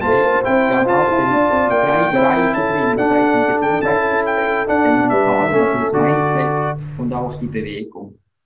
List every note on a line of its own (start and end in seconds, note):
0.00 0.23 A3
0.00 0.43 F4
0.00 1.28 C5
0.00 0.42 A5
0.23 0.44 A#3
0.43 0.85 C4
0.43 0.85 E4
0.43 0.86 G5
0.85 1.06 F4
0.85 2.12 F4
0.85 1.69 A5
1.09 1.27 E4
1.27 1.48 D4
1.27 2.13 D5
1.50 1.70 C4
1.69 2.12 A#3
1.69 2.53 G5
2.12 2.53 C4
2.12 2.98 E4
2.12 2.33 C5
2.33 2.54 A#4
2.53 2.96 C#4
2.53 5.09 A4
2.53 2.96 A5
2.96 3.80 D4
2.96 3.82 D4
2.96 3.60 F#5
3.61 3.81 G5
3.81 4.66 C#4
3.81 4.66 E4
3.81 4.23 A5
4.25 4.68 G5
4.66 5.51 D4
4.66 5.11 D4
4.66 5.09 F#5
5.09 5.50 G3
5.09 5.51 B4
5.09 5.93 E5
5.50 5.91 A3
5.50 5.93 C#4
5.50 6.77 A4
5.91 6.76 D3
5.91 6.77 F#4
5.91 6.78 D5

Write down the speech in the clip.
Bewegung. Wir haben auch den, die drei Bereiche drin, das heißt den Gesundheitsaspekt, den mentalen, also das Mindset und auch die Bewegung.